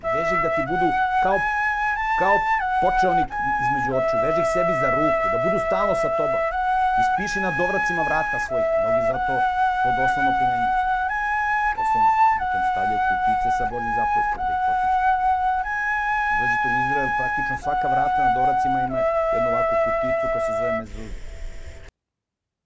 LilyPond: \new Staff \with { instrumentName = "flute" } { \time 4/4 \tempo 4 = 92 e''4 fis''4 gis''4 a''4 | fis''4 gis''4 e''2~ | e''2 fis''4 gis''4~ | gis''4 e''4 fis''2~ |
fis''4 gis''4 a''4 fis''4~ | fis''4 gis''4 fis''2 | gis''2. fis''4~ | fis''4 e''2. | }